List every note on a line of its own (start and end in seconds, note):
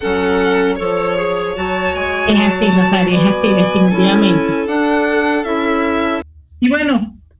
0.00 0.80 F#3
0.00 0.78 C#4
0.00 0.75 A4
0.00 0.75 F#5
0.75 1.56 F3
0.75 1.16 A4
0.75 1.53 C#5
0.75 3.09 C#5
1.16 1.55 G#4
1.55 1.94 F#3
1.55 3.88 F#4
1.55 1.95 A5
1.94 2.33 G#3
1.94 2.32 G#5
2.32 3.12 F#3
2.32 3.10 A5
3.09 3.90 B3
3.09 3.87 D5
3.09 4.66 G#5
3.89 4.66 C#4
3.89 4.68 E4
3.89 6.22 A4
4.66 5.44 D4
4.66 5.43 F#5
5.43 6.22 C#4
5.43 6.22 E4
5.43 6.21 E5